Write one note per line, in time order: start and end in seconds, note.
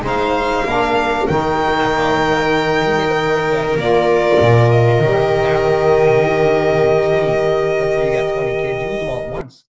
0.00 0.62 G#3
0.00 0.65 D#4
0.00 0.66 C5
0.07 1.27 F5
0.65 1.27 A#3
0.65 1.28 D4
0.65 9.41 A#4
1.27 3.76 D#3
1.27 3.78 D#4
1.27 3.77 G5
3.76 4.38 A#3
3.76 5.02 F4
3.76 4.71 D5
4.40 4.99 A#2
4.71 9.40 D#5
4.99 9.37 D#3
4.99 9.40 G4